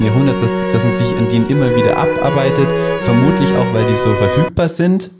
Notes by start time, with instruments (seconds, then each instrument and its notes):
0.00 cello F#3, viola F#4, violin A#4 C#5
1.50 cello D#3, violin B4
2.24 cello E3, viola G#4, violin C#5
2.99 cello F#3, viola F#4, violin A#4
3.75 cello B2, violin B4 D#5